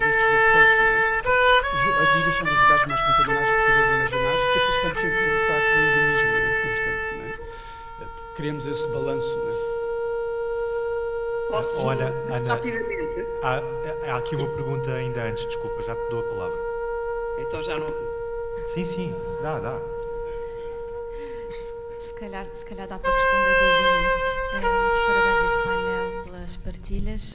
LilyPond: \new Staff \with { instrumentName = "oboe" } { \time 4/4 \tempo 4 = 73 a'4. b'8 cis''4 d''8 e''8 | a'4 b'4 a'2~ | a'4 ais'2.~ | ais'1~ |
ais'1~ | ais'1~ | ais'1 | c''2 ais'2 | }